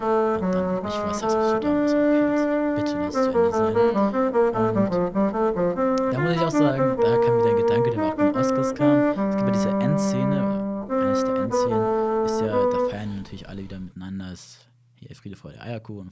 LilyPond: \new Staff \with { instrumentName = "bassoon" } { \time 4/4 \tempo 4 = 149 a4 fis4 gis4 a4 | d'2.~ d'8. c'16~ | c'16 ais8 a8 ais8 g8 c'8 ais8 a8 g16~ | g16 f8 g8 a8 f8 c'4 f'8 e'16~ |
e'16 d'8 c'8 ais2~ ais8 dis'16~ | dis'16 d'8 c'4 d'4 g4~ g16~ | g2. c'4~ | c'8 b8 a2 b4 | }